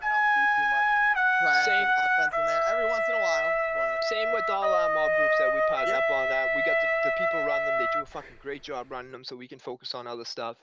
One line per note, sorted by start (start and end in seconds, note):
0.00 1.15 G#5
1.15 2.30 F#5
2.31 4.62 E5
4.62 5.76 D#5
5.76 8.07 E5